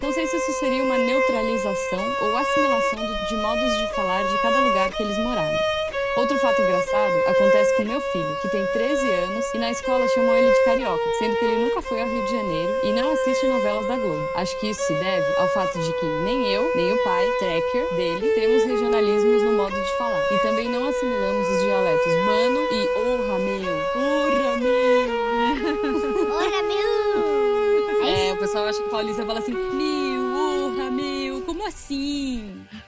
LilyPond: \new Staff \with { instrumentName = "violin" } { \time 4/4 \tempo 4 = 61 c''2 cis''4 dis''4 | cis''4 dis''4 cis''4 c''4 | cis''2 c''4 ais'4 | c''2. cis''4 |
b'2~ b'8 a'8 gis'4 | cis''4 b'2. | cis''4 b'8 ais'8 gis'2~ | gis'2 fis'2 | }